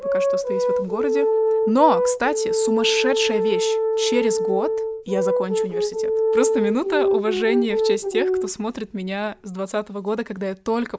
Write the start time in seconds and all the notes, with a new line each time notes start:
0.00 C#5
0.43 B4
0.88 A4
1.76 B4
2.21 A4
5.07 B4
5.47 A4
5.69 G#4
5.92 A4
6.81 G4
7.24 F#4
7.45 G4
7.69 A4
8.02 G4
8.11 F#4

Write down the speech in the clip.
пока что остаюсь в этом городе. Но, кстати, сумасшедшая вещь. Через год я закончу университет. Просто минута уважения в честь тех, кто смотрит меня с 20 года, когда я только